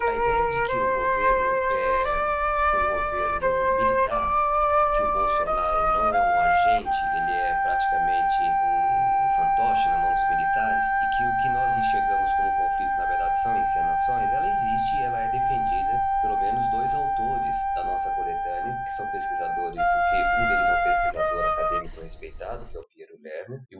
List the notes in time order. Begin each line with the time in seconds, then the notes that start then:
0.00 A#4
0.68 C5
2.04 D5
3.41 C5
4.09 D5
5.45 D#5
6.11 F5
6.84 G5
19.76 F5
21.15 D#5